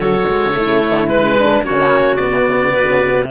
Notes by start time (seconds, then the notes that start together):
0.00 F#3 F#4 A4 C#5
0.27 G#3
0.53 A3 E4
1.07 G#3 B4
1.38 D4
1.63 A#3 C#4 F#4 C#5
2.15 B3 D5
2.71 F#4 B4